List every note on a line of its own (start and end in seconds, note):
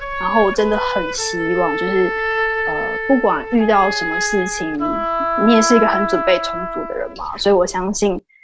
0.00 0.57 C#5
0.57 1.17 B4
1.17 3.57 A4
3.58 4.78 G#4
4.78 7.18 E4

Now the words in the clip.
然后我真的很希望，就是呃，不管遇到什么事情，你也是一个很准备充足的人嘛，所以我相信